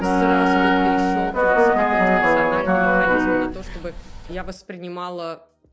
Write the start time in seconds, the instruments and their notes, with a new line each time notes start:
0.00 bassoon F#3, clarinet C#4, oboe A#4, flute F#5
1.33 bassoon B3, clarinet B3, oboe F#4, flute D#5
1.54 bassoon A#3
1.74 bassoon G#3, oboe G#4
1.98 bassoon F#3
2.20 bassoon E3, flute C#5
2.64 bassoon F#3, clarinet A#3, oboe F#4
2.84 flute B4
3.06 bassoon B2, clarinet D#4